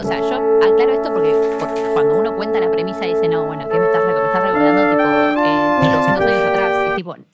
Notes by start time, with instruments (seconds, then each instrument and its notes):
0.00 tuba A3, trombone C#4, horn A4, trumpet E5
3.69 trombone A4, horn C#5
4.53 tuba D4, horn D5, trumpet F5
4.98 trumpet G5
5.35 trombone F4, trumpet A5
5.76 tuba C4
6.16 tuba A#3, trombone G4, trumpet G5